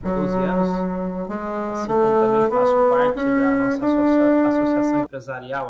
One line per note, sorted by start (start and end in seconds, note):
0.03 1.28 F#3
1.28 1.87 G#3
1.87 2.49 A3
2.49 3.12 B3
3.15 3.78 C#4
3.81 5.06 D4